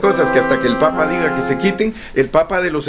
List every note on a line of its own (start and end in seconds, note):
0.00 0.90 E3
0.00 1.79 C4
0.00 0.93 G4
0.00 0.91 C5
0.91 1.81 F3
0.91 1.82 F4
0.91 1.81 G#4